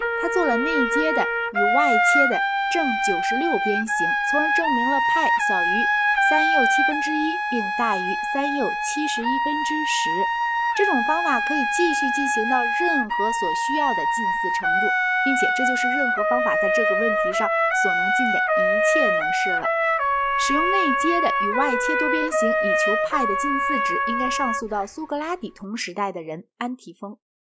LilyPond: \new Staff \with { instrumentName = "trumpet" } { \time 4/4 \tempo 4 = 78 ais'2 f''4 g''4~ | g''4 gis''4 ais''4 gis''4 | g''4 gis''2. | ais''2 gis''2~ |
gis''4 ais''2 fis''4~ | fis''4 dis''4. e''8 fis''4 | dis''4 fis''8 e''8 cis''2 | b'4 dis''4 cis''2 | }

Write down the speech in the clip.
他做了内接的与外切的。正九十六边形，从而证明了派小于三又七分之一，并大于三又七十一分之十。这种方法可以继续进行到任何所需要的近似程度，并且这就是任何方法在这个问题上所能尽的一切能事了。使用内接的与外切多边形以求派的近似值，应该上溯到苏格拉底同时代的人安提丰。